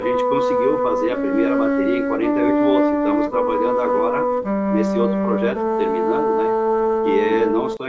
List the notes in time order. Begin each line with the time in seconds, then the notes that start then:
0.00 B3
1.10 C#4
2.20 D4
3.31 B3
4.44 G3
5.53 A3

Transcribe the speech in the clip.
gente conseguiu fazer a primeira bateria em 48 volts. Estamos trabalhando agora nesse outro projeto, terminando, né? Que é não só